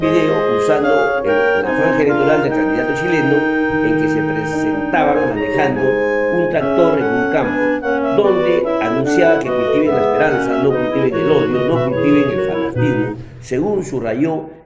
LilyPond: <<
  \new Staff \with { instrumentName = "clarinet" } { \time 4/4 \tempo 4 = 146 dis''2 f''4 g''4 | gis''4 f''4 g''2~ | g''1~ | g''8 gis''8 ais''4 gis''2 |
e''4 fis''4 gis''4 fis''8 e''8 | d''4 e''4 fis''4 dis''4 | e''4 fis''8 e''8 dis''4 cis''4 | dis''8 e''8 cis''2 b'4 | }
  \new Staff \with { instrumentName = "horn" } { \time 4/4 c''2 cis''2 | c''4 ais'2.~ | ais'1 | c''4 cis''4 c''2 |
gis'4 a'4 b'4 cis''4 | b'4. a'4. b'4~ | b'4 fis'4. gis'8 ais'4 | b'2 ais'4 fis'4 | }
  \new Staff \with { instrumentName = "clarinet" } { \time 4/4 gis'2. ais'4 | dis'4 f'4 dis'2~ | dis'1~ | dis'1 |
cis'2 d'4 cis'4 | fis'4 e'4 d'8 e'8 fis'4 | b4 cis'4 dis'8 e'8 fis'4~ | fis'4 gis'4 fis'8 e'8 dis'4 | }
  \new Staff \with { instrumentName = "tuba" } { \time 4/4 gis2 cis'4 ais4 | c'4 d'4 dis'2~ | dis'4 dis2 dis'8 d'8 | c'8 ais8 gis8 g8 gis2 |
cis'2 b4 ais4 | b4 cis'4 d'8 cis'8 b8 a8 | gis4 ais4 b4 e8 dis8 | cis8 b,8 e8 cis8 fis4 b,4 | }
>>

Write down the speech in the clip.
video usando en, la franja electoral del candidato chileno en que se presentaban manejando un tractor en un campo, donde anunciaba que cultiven la esperanza, no cultiven el odio, no cultiven el fanatismo, según subrayó